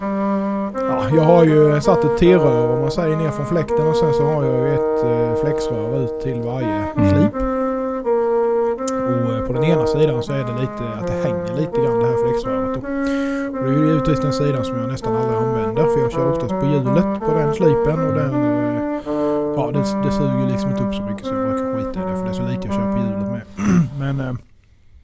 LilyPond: \new Staff \with { instrumentName = "bassoon" } { \time 4/4 \tempo 4 = 82 g4 c'8 ais8 gis8 ais8 dis4 | gis4 ais4 dis2~ | dis4 dis'8 d'8 c'4 ais4 | c'4 dis4 gis4 f4 |
ais4 c'8 cis'4 c'4.~ | c'8 a4 ais8 e8 fis8 g8 a8 | ais8 c'8 d'4 d4 g4~ | g4 c'4 fis4 g4 | }